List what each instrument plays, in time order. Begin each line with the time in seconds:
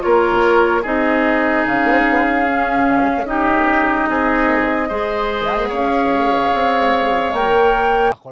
0.00 bassoon A#3, clarinet F4, oboe A#4, flute C#5
0.82 bassoon C4, clarinet D#4, oboe G#4, flute D#5
1.65 bassoon C#4, flute F5
2.47 clarinet C#4
3.25 clarinet D#4, oboe G4, flute D#5
4.08 bassoon C4, oboe G#4
4.88 bassoon G#3, clarinet G#4, oboe C5
5.68 bassoon C#4, oboe C#5, flute F5
6.53 bassoon C4
7.32 bassoon A#3, clarinet A#4, flute G5